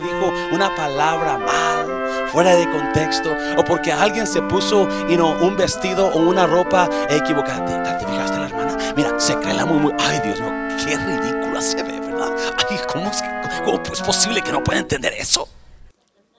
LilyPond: <<
  \new Staff \with { instrumentName = "flute" } { \time 4/4 \tempo 4 = 129 a''2 g''4 f''4 | e''4 a''4 g''4 fis''4~ | fis''4~ fis''16 d''2~ d''8.~ | d''16 e''4 c''4 d''4 e''8.~ |
e''16 f''4 e''4 f''8 e''8 d''8.~ | d''16 e''8 f''16 g''16 f''4 e''4.~ e''16~ | e''2. dis''4~ | dis''4 cis''2 b'4 | }
  \new Staff \with { instrumentName = "oboe" } { \time 4/4 c''2. d''4 | c''4 a'2.~ | a'4~ a'16 b'2~ b'8.~ | b'4~ b'16 a'4. g'4~ g'16~ |
g'16 a'4 ais'4 a'8 g'8 f'8.~ | f'16 ais'4 a'2~ a'8.~ | a'2 fis'2 | gis'2 fis'2 | }
  \new Staff \with { instrumentName = "clarinet" } { \time 4/4 f'2 g'2~ | g'4 e'2 d'4~ | d'1~ | d'16 b4 e'4 d'4 c'8.~ |
c'4~ c'16 d'4 cis'4 d'8.~ | d'2~ d'16 cis'4.~ cis'16~ | cis'2. b4~ | b2 ais4 dis'4 | }
  \new Staff \with { instrumentName = "bassoon" } { \time 4/4 f4 f'4 e'4 b4 | c'4 cis'2 d'4~ | d'16 d4 g2~ g8.~ | g16 gis4 a4 b4 c'8.~ |
c'16 f4 g4 a4 ais8 a16~ | a16 g4 d4 a4.~ a16~ | a2 ais4 b4 | gis4 e4 fis4 b,4 | }
>>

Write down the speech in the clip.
dijo una palabra mal, fuera de contexto, o porque alguien se puso un vestido o una ropa equivocada. ¿Te, fijaste la hermana? Mira, se cree la muy, muy, ay Dios mío, qué ridícula se ve, ¿verdad? Ay, ¿cómo, es posible que no pueda entender eso?